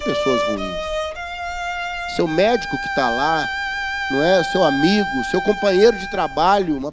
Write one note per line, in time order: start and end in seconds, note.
0.00 0.56 D5
0.57 1.14 D#5
1.15 2.25 F5
2.25 6.77 G5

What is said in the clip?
pessoas ruins. Seu médico que está lá, não é? Seu amigo, seu companheiro de trabalho, uma